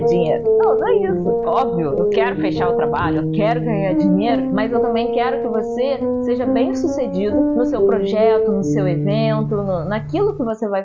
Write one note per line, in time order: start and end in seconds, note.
0.00 0.42 A#3
0.42 0.85 A3
0.85 1.07 G3
1.07 1.24 F3
1.24 1.89 A#3
1.90 2.12 G#3
2.12 2.33 G3
2.33 2.55 D#3
2.55 2.99 A#3
3.01 3.87 D#3
3.87 3.96 D#4
3.96 4.27 D4
4.27 4.70 C4
4.71 5.99 A#3
5.99 6.43 B3
6.44 6.86 C4
6.86 7.29 C#4
7.30 7.73 D4
7.77 8.19 G3
8.19 8.61 A3
8.61 9.47 D3